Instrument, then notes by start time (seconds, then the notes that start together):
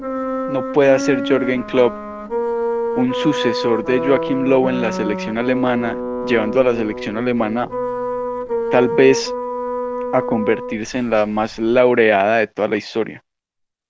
bassoon
0.00 C4
0.77 C#4
1.54 G#3
2.29 A#3
3.06 B3
3.83 E3
4.60 F#3
5.35 B2
7.69 B3
8.48 A#3
9.22 B3